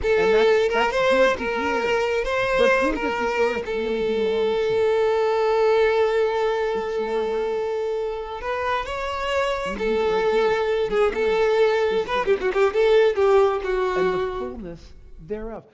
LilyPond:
\new Staff \with { instrumentName = "violin" } { \time 4/4 \tempo 4 = 132 a'4. ais'8 c''4 ais'4~ | ais'4 c''4. ais'4. | a'1~ | a'1~ |
a'2~ a'8 b'4 cis''8~ | cis''4. a'2~ a'8 | gis'8 a'2 b'8 g'16 fis'16 g'8 | a'4 g'4 fis'2 | }